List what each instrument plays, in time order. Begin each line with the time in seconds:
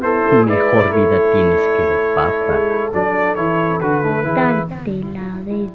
0.00 tuba B3, horn E4, trombone A4, trumpet C5
0.27 tuba A3
0.45 tuba G#3, trombone E4, horn B4, trumpet D5
0.90 tuba A3, horn A4, trumpet C#5
2.46 tuba G#3
2.92 tuba F#3, trombone D4, trumpet D5
3.35 tuba E3, trombone E4, trumpet C#5
3.80 tuba D3, trombone F#4, trumpet B4
4.02 trombone A3
4.23 tuba E3, trombone E4, horn G#4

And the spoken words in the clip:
mejor vida tienes que el Papa. Tal tela de